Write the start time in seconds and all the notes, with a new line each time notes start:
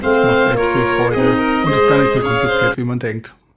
0.00 A3 C4 C5 F5
0.52 A#3 F4 A#4 C#5
1.10 C4 D#4 G#4 D#5
1.37 A#4
1.65 G#3 G#4 C5
2.21 C#4 C#5 F5
2.46 C5